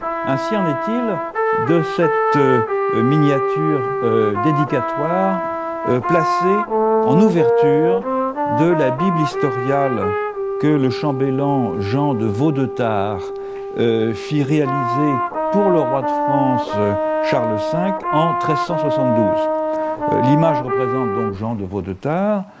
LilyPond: \new Staff \with { instrumentName = "trombone" } { \time 4/4 \tempo 4 = 90 e'2 a'8 g'8 a'4 | g'2~ g'8 f'8 e'4~ | e'4 f'4 a4 ais4 | c'8 d'8 dis'8 f'8 g'4 gis'8 g'8~ |
g'1~ | g'2 f'4 dis'4 | d'4 dis'2 f'4 | dis'2 d'4 g'4 | }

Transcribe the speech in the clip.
Ainsi en est-il de cette euh, miniature euh, dédicatoire euh, placée en ouverture de la Bible historiale que le chambellan Jean de Vaudetard fit réaliser pour le roi de France Charles V en 1372. L'image représente donc Jean de Vaudetard